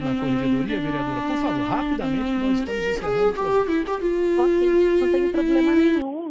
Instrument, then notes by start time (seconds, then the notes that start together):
viola
0.00 C4
0.68 D4
1.99 C4
2.66 A#4
3.02 G#4
3.35 G4
3.67 E4
3.87 G4
4.01 F4
5.33 E4